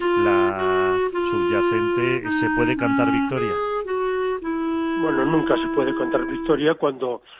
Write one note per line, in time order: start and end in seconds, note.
0.00 0.53 F4
0.55 1.10 F#4
1.12 2.21 F4
2.21 2.76 D#4
2.76 3.31 C#4
3.33 3.84 G#4
3.84 4.39 F#4
4.41 6.62 E4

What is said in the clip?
la subyacente. ¿Se puede cantar victoria? Bueno, nunca se puede contar victoria cuando